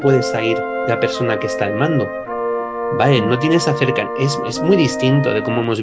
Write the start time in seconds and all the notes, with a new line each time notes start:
0.00 A3 C4 C5 F5
1.13 D#5
2.25 A#3 F4 A#4 D5
4.52 C4 D#4 D#5
5.09 A4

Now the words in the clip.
puede salir la persona que está al mando. Vale, no tienes acerca, es, es muy distinto de cómo hemos